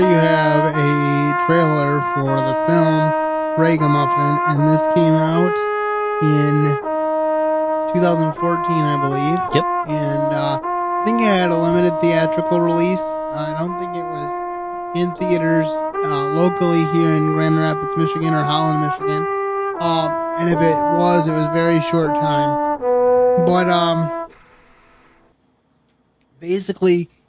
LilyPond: \new Staff \with { instrumentName = "trombone" } { \time 4/4 \tempo 4 = 79 dis'4 f'2 dis'4~ | dis'4 f'4 dis'4 gis'4~ | gis'4 dis'2 f'4 | fis'8 f'8 dis'4 f'4 dis'4~ |
dis'2 f'2 | dis'4 g'2. | fis'4 g'4 e'4 d'4 | e'4 d'4 b4 e'4 | }